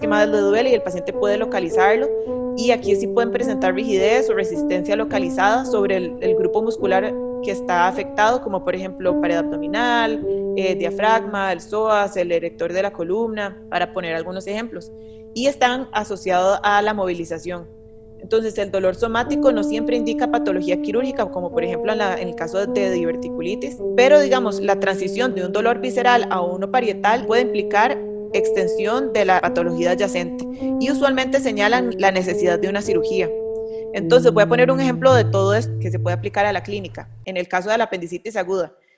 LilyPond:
\new Staff \with { instrumentName = "tuba" } { \time 4/4 \tempo 4 = 53 d'8 cis'8 b8 a8 b8 g8 c'8 a8 | d'8 c'8 b8 a8 b4 cis'4 | d'4 g4 a2~ | a1~ |
a4 d'4. cis'8 ais4 | b4 g2. | gis4 a4 b4 c'4 | fis8 gis8 a4 e4 a,4 | }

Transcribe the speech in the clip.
que más le duele y el paciente puede localizarlo. Y aquí sí pueden presentar rigidez o resistencia localizada sobre el grupo muscular que está afectado, como por ejemplo pared abdominal, eh, diafragma, el psoas, el erector de la columna, para poner algunos ejemplos. Y están asociados a la movilización. Entonces, el dolor somático no siempre indica patología quirúrgica, como por ejemplo en, el caso de diverticulitis, pero digamos, la transición de un dolor visceral a uno parietal puede implicar extensión de la patología adyacente y usualmente señalan la necesidad de una cirugía. Entonces, voy a poner un ejemplo de todo esto que se puede aplicar a la clínica. En el caso de la apendicitis aguda,